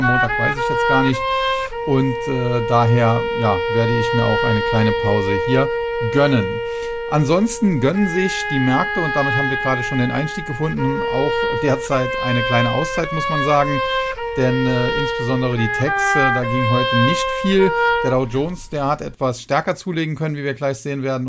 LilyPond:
\new Staff \with { instrumentName = "oboe" } { \time 4/4 \tempo 4 = 106 fis'8 gis'8 ais'4 c''4 ais'4~ | ais'1~ | ais'1~ | ais'2 gis'2~ |
gis'2. ais'4~ | ais'4 c''2 cis''4 | c''4 ais'2~ ais'8 gis'8 | g'4 c''2 ais'4 | }